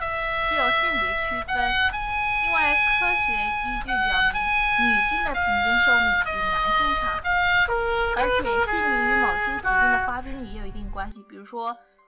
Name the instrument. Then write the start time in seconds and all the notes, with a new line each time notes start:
oboe
0.00 E5
1.47 F#5
1.92 G#5
3.87 F#5
4.33 G#5
5.34 F5
6.25 D#5
7.24 F5
7.68 A#4
8.18 B4
8.44 A#4
8.66 G#4
9.63 F#4